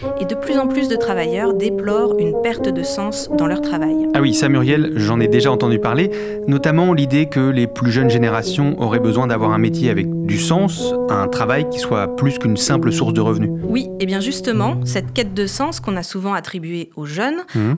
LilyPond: \new Staff \with { instrumentName = "tuba" } { \time 4/4 \tempo 4 = 128 cis'4 c'4 ais4 g4 | gis4 ais8 c'8 cis'4 d'4 | dis'2 dis4 gis4~ | gis2 cis'2~ |
cis'4 ais4 fis4 b4 | e2. b4~ | b2. e4~ | e4 fis2 b,4 | }